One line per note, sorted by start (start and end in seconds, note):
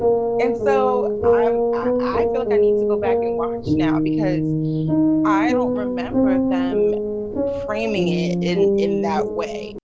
0.00 0.59 A#3
0.59 1.20 G#3
1.22 1.82 A#3
1.82 2.13 B3
2.14 2.44 A#3
2.45 3.03 G#3
3.03 3.64 A#3
3.66 4.88 D#3
4.88 5.48 D#4
5.48 6.09 B3
6.13 6.70 C4
6.70 7.31 G#3
7.35 7.95 C#4
7.95 8.54 F3
8.54 9.14 G3
9.14 9.75 G#3